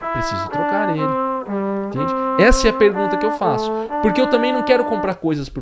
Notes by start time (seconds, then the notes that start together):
0.01 E4
0.51 D4
0.97 C4
1.46 G3
1.95 C4
2.93 D4
3.41 A3
3.88 D4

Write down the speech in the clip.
Preciso trocar ele. Entende? Essa é a pergunta que eu faço, porque eu também não quero comprar coisas por